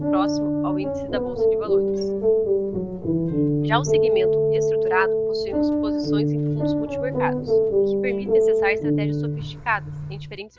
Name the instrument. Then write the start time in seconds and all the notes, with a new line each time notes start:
tuba
0.00 D4
0.82 C#4
1.11 B3
1.36 A3
1.67 G3
2.21 A3
2.45 G3
2.73 F#3
3.04 E3
3.30 D3
3.86 A3
5.52 D4
6.03 D3
6.59 D4
6.86 C#4
7.14 B3
7.47 A3
7.70 G3
8.27 A3
8.80 D3